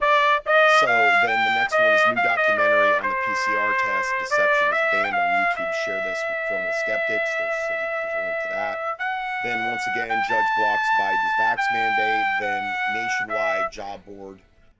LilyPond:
\new Staff \with { instrumentName = "trumpet" } { \time 4/4 \tempo 4 = 140 d''4 dis''4 f''4 g''4 | dis''4 f''8 dis''8 d''4 c''4~ | c''2 d''4 e''8. g''16 | f''4 e''2.~ |
e''1~ | e''4 fis''2~ fis''8 g''8 | a''2. g''4~ | g''4 fis''2 e''4 | }